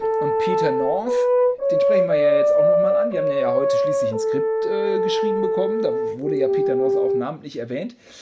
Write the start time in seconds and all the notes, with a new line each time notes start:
0.00 A4
1.04 B4
1.58 C#5
2.07 D5
3.11 C#5
4.11 A4
6.22 G4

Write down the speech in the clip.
Und Peter North, den sprechen wir ja jetzt auch nochmal an. Wir haben ja heute schließlich ein Skript äh, geschrieben bekommen. Da wurde ja Peter North auch namentlich erwähnt.